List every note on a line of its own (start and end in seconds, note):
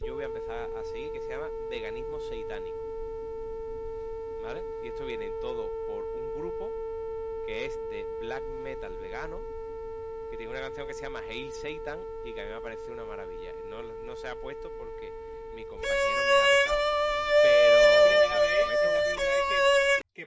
0.01 15.83 A4
15.83 16.67 C#5
16.67 19.17 D5
19.17 20.01 C#5